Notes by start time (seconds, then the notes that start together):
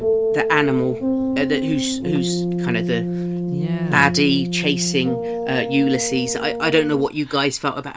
0.00 A3
1.00 C4
2.03 F3
5.04 A#3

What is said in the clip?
the, animal, uh, the, who's who's kind of the Yeah. baddie chasing uh, Ulysses. I, I don't know what you guys felt about.